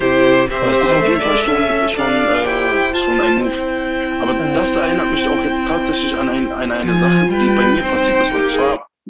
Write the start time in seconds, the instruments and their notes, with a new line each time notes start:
0.00 cello C3, viola E4, violin G4 C5
0.49 cello C4, viola G4, violin C5 E5
0.96 cello A3, viola A4
1.19 cello G#3, violin D5
1.44 cello C#4, violin E5
1.95 cello D4, violin D5 F5
2.43 cello E4, viola G4, violin C5 G5
2.93 viola F4, cello F4, violin A5
3.40 cello C4, viola E4, violin G5
6.83 cello F3, viola F4, violin G#5
7.28 cello G3, violin B4 G5
7.80 cello C4, viola D#4, violin C5
8.30 cello A#3, violin G4
8.52 violin G#4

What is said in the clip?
Voll das ist auf jeden Fall schon, schon, äh, schon ein Move. Aber ja. das erinnert mich auch jetzt tatsächlich an, ein, an, eine Sache, die bei mir passiert ist, und zwar